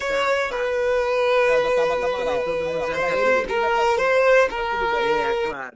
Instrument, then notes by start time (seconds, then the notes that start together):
violin
0.00 C#5
0.51 B4
2.93 C5
3.48 A#4
3.97 C5
4.50 A#4